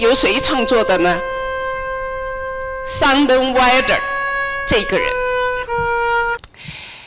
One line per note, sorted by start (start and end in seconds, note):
0.00 3.53 C5
3.53 4.94 C#5
4.95 5.65 B4
5.67 6.37 A#4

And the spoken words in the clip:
由谁创作的呢 s u n d e n Wilder 这个人。